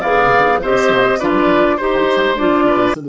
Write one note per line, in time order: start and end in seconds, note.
0.00 0.61 B3
0.00 0.62 G#4
0.00 0.59 D5
0.00 0.60 F5
0.61 1.20 C4
0.61 1.20 G4
0.61 1.19 C5
0.61 1.19 D#5
1.19 1.79 D4
1.19 1.78 F4
1.19 1.76 B4
1.19 1.78 D5
1.76 2.37 D#4
1.76 2.37 G4
1.76 2.64 C5
1.76 2.37 C5
2.37 2.94 D4
2.37 2.94 F4
2.37 2.94 D5
2.66 2.94 B4